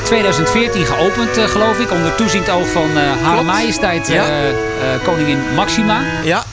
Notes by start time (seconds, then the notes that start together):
0.00 G#3 B3 B4 E5
0.61 A#3 F#4 C#5
1.24 B3 D5
1.58 G4 B4
1.89 C#4 E5
2.20 A4
2.50 D#4 F#4 B4 F#5
3.13 E4 G#5
3.43 D#4
3.75 C#4 C#5
4.08 B3
4.37 A3 F#5
4.98 B3 D#4 B4
5.62 E3 E4 G#5
5.95 D#4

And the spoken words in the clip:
2014 geopend, uh, geloof ik, onder toeziend oog van uh, Hare Majesteit ja. uh, koningin Maxima. Ja.